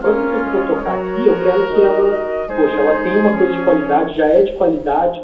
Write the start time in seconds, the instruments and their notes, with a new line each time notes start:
0.00 bassoon A#3, clarinet C#4, oboe F4, flute C#5
0.44 bassoon G#3
0.83 bassoon F#3, clarinet F#4, oboe A#4
1.28 bassoon F3
1.68 bassoon D#3, flute D#5
2.47 bassoon G#3, clarinet D#4, oboe G#4, flute C5
3.28 bassoon F3, clarinet C#4, flute C#5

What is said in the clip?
próxima pessoa que for tocar aqui, eu quero que ela, poxa, ela tenha uma coisa de qualidade, já é de qualidade,